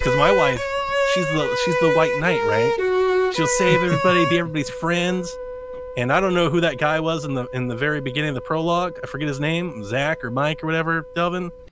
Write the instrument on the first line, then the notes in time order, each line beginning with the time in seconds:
violin
0.00 B4
0.56 C#5
1.38 B4
2.24 A#4
2.78 F#4
3.34 B4
3.87 C#5
4.42 B4